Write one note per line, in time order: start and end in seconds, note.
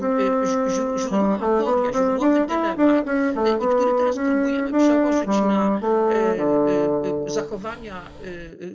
0.00 1.10 C4
1.10 1.38 G3
1.40 1.64 A3
1.64 1.91 B3
1.92 2.19 C4
2.19 2.47 D4
2.48 2.76 E4
2.76 3.04 D4
3.05 3.33 C#4
3.35 3.58 A3
3.58 4.14 B3
4.14 4.69 C#4
4.71 5.26 D4
5.26 5.80 G3
5.80 6.36 A3
6.36 7.47 D3